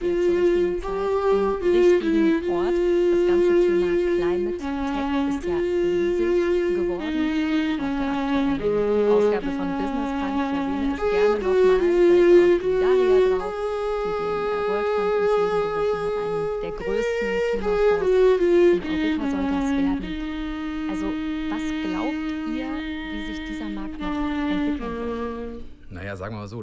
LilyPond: \new Staff \with { instrumentName = "viola" } { \time 4/4 \tempo 4 = 75 f'4 g'4 f'8 e'8 f'4~ | f'4.~ f'16 cis'4 f'4~ f'16~ | f'8. dis'4 cis'4 gis4 cis'16~ | cis'4.~ cis'16 gis'8 fis'8 f'4 fis'16~ |
fis'8. gis'2.~ gis'16~ | gis'4 ais'4 gis'8 fis'8 f'8 dis'8 | cis'4 dis'2.~ | dis'2 d'4 ais4 | }